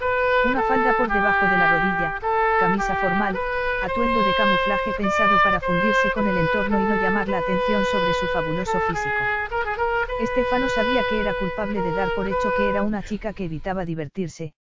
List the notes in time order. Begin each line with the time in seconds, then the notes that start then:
0.00 B4
0.56 A4
1.08 G4
2.21 A4
2.77 G4
3.33 B4
3.87 C5
5.02 D5
5.62 C5
6.15 B4
6.70 A4
7.27 B4
8.66 A4
8.93 G#4
9.50 A#4
9.64 G#4
9.77 A#4
10.08 B4
11.75 A#4
12.29 B4